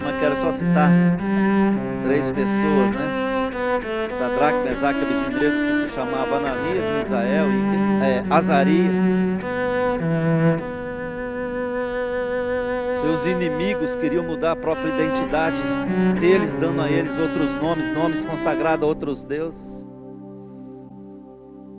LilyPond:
\new Staff \with { instrumentName = "cello" } { \time 4/4 \tempo 4 = 102 c'4 f4 g4 c4 | g4 c'4 b8 a8 b4 | cis'4 d'4 ais4 b8 a8 | g2 fis2 |
b4 e4 b2~ | b1~ | b4 c'4 cis'4 fis8 gis8 | cis4 cis'4 dis'4 e'4 | }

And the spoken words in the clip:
mas quero só citar três pessoas, né? Sadraque, Mesaque e que se chamava Ananias, Misael e é, Azarias. Seus inimigos queriam mudar a própria identidade deles, dando a eles outros nomes, nomes consagrados a outros deuses.